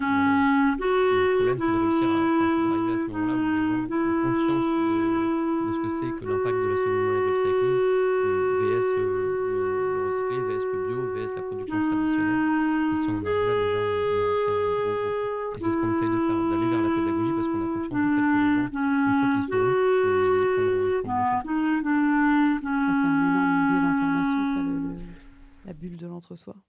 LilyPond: \new Staff \with { instrumentName = "clarinet" } { \time 4/4 \tempo 4 = 77 cis'4 fis'4 e'2 | dis'4 e'2. | fis'1~ | fis'2. dis'4~ |
dis'4 gis'2. | e'2. d'4 | cis'4 fis'2 b8 dis'8 | d'4 cis'2. | }